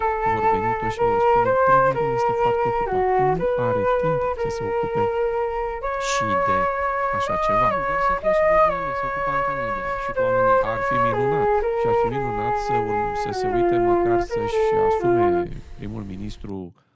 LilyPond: \new Staff \with { instrumentName = "flute" } { \time 4/4 \tempo 4 = 124 a'2 ais'4 c''4 | ais'2 fis'4 b'4~ | b'4 ais'2. | cis''2. dis''4 |
cis''4 dis''4 cis''2~ | cis''4 c''4 cis''4 gis'4 | ais'4 gis'2~ gis'8 fis'8 | f'4. ais'8 a'4 f'4 | }